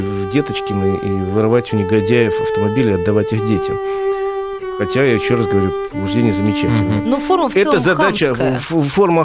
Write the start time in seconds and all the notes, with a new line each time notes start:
0.00 G4
1.67 A4
3.36 G4
4.61 F#4
5.06 G4
5.91 D4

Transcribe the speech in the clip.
в Деточкины и вырывать у негодяев автомобили и отдавать их детям. Хотя, я еще раз говорю, побуждение замечательное. Угу. Ну, форма в это задача, хамская. форма